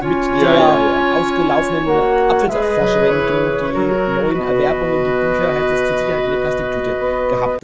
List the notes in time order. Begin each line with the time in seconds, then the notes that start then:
0.00 C#4 F4 C#5 G#5
1.85 A#3 F#4 F#5
2.46 G#3 G#4 B4 E5
2.63 D#5
2.79 F#3
3.09 E3 C#5
3.70 F#3 F#4 A#4
4.33 B2 B4 D#5
6.98 B3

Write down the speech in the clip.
mit ja, der ja, ausgelaufenen Apfelsaftflasche, wenn du die neuen Erwerbungen, die Bücher hättest zur Sicherheit in der Plastiktüte gehabt.